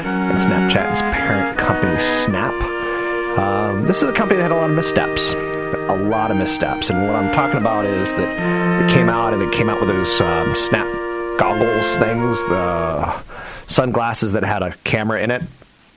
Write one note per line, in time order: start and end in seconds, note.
0.00 0.76 F#3
0.00 0.76 C#4
0.00 0.79 A#4
0.00 0.78 F#5
0.76 1.14 G#3
0.76 1.14 B3
0.76 1.54 G#4
0.76 1.54 F5
1.14 1.53 A#3
1.14 1.52 C#4
1.53 2.30 B3
1.53 2.29 D#4
1.53 1.92 F#4
1.53 2.29 D#5
1.93 2.29 G#4
2.29 3.82 A#3
2.29 3.81 F4
2.29 8.37 A#4
2.29 3.81 D5
3.82 6.84 D#3
3.82 6.11 G4
3.82 6.10 D#5
6.10 6.87 D#4
6.10 6.86 G5
6.84 7.60 A#3
6.84 7.63 D4
6.84 7.60 F5
7.60 8.36 C4
7.60 8.40 D#4
7.60 9.12 D#5
8.37 9.13 F3
8.37 12.96 F4
8.37 9.12 A4
9.14 11.42 A#3
9.14 11.42 A#4
9.14 11.42 D5
11.42 12.17 A3
11.42 12.15 C5
11.42 12.18 F5
12.15 12.93 A#3
12.15 12.91 A#4
12.15 12.95 C#5